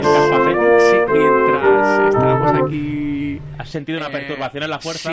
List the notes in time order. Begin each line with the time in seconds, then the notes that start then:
0.00 A3 D4 F4 C5
0.31 C4
0.53 A#3 D5
1.07 A3 C4 F#4 C5
1.60 G3 D4 G4 A#4
2.13 C3 D#4 A4
2.42 D3 D4 F#4
2.55 C4